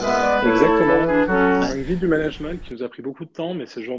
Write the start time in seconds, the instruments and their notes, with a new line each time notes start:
0.00 bassoon G#3, clarinet B3, oboe B4, flute E5
0.20 flute D5
0.42 bassoon A3, clarinet E4, flute C#5
0.65 oboe A4
0.84 bassoon E3, flute B4
1.06 clarinet D4, oboe G#4
1.27 bassoon F#3, clarinet C#4, oboe F#4, flute A4